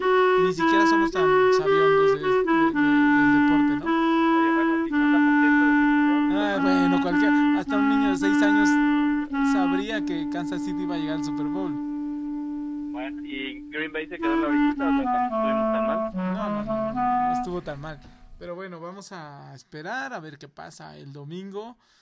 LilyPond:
\new Staff \with { instrumentName = "clarinet" } { \time 4/4 \tempo 4 = 110 fis'4 e'4 fis'4 g'4 | fis'8 e'8 d'2 e'4~ | e'4 d'2. | cis'4 d'4 cis'4 d'4~ |
d'4 cis'4 d'2~ | d'1~ | d'2 e'8 d'8 cis'8 b8 | a4. fis8 gis8 a8 b4 | }